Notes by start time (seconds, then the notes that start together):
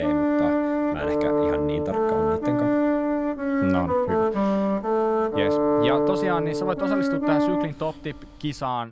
0.00 D4
0.97 D3
1.90 A3
2.40 D4
3.36 C#4
3.86 B3
4.06 A3
4.33 G3
4.82 A3
5.30 D3
6.75 C#4
7.20 D4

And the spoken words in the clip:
ei, mutta mä en ehkä ihan niin tarkka on niiden kanssa. No niin, hyvä. Yes. Ja tosiaan niin sä voit osallistua tähän Syklin Top Tip-kisaan